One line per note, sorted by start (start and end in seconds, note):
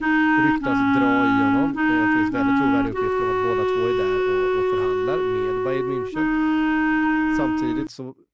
0.00 0.59 D#4
0.60 1.74 C#4
1.74 2.30 D#4
2.30 2.88 C#4
2.92 6.12 F#4
6.12 7.87 D#4